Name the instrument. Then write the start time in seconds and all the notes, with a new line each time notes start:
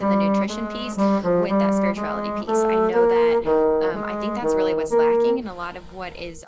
bassoon
0.00 G3
0.46 G#3
0.96 G3
1.23 F3
1.48 G3
1.94 G#3
2.46 A3
2.92 A#3
3.44 D#3
3.93 G#3
4.41 D#3
4.89 A#3